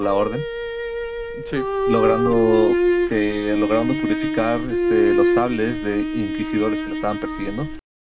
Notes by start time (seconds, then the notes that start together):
0.01 A#4
1.55 G4
2.32 F4
3.11 D#4
4.70 F4
5.45 D#4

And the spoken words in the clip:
la orden, Sí. logrando que logrando purificar este los sables de inquisidores que la estaban persiguiendo.